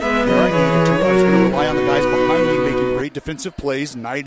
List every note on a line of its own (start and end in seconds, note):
0.00 0.26 G#3
0.00 0.50 B3
0.00 1.01 B4
0.00 0.25 E5
0.26 0.49 F#3
0.26 0.51 D#5
0.49 0.99 E3
0.49 1.00 G#4
0.49 1.51 C#5
1.01 1.51 F#3
1.01 1.27 F#4
1.01 1.52 A#4
1.29 1.51 E4
1.51 3.01 B2
1.51 3.01 D#4
1.51 3.01 F#4
1.51 3.01 B4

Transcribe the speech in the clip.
where I needed to. I was going to rely on the guys behind me making great defensive plays night